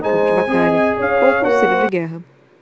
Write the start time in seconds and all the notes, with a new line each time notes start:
0.00 G#3 D#4 C5 G#5
0.47 C4 G#4 D#5
0.96 C#4 C#5 F5
1.43 A#3 F#4 F#5
1.69 C5